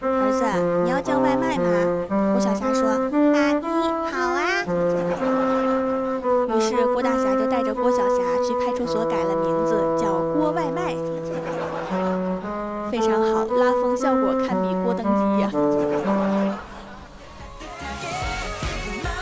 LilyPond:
\new Staff \with { instrumentName = "bassoon" } { \time 4/4 \tempo 4 = 116 c'4 f4 c4 f4 | g4 c'4 d'4 e'4 | f'4 f4 c'2 | b8 a8 b8 c'4. b4~ |
b4 e2.~ | e2. fis4 | gis4 a4 b4 c'4 | fis4 g4 d4 g4 | }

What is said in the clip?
：“儿子，你要叫外卖吗？”郭晓霞说：“爸比，好啊。”于是郭大侠就带着郭晓霞去派出所改了名字，叫郭外卖，非常好，拉风效果堪比郭登基呀。